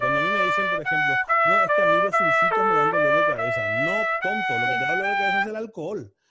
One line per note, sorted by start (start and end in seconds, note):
0.00 0.83 D5
0.84 1.26 F#5
1.27 1.68 E5
1.68 2.10 D5
2.12 2.51 E5
2.51 2.92 A4
2.92 3.34 D5
3.37 4.21 E5
4.21 5.03 F#5
5.03 5.45 G5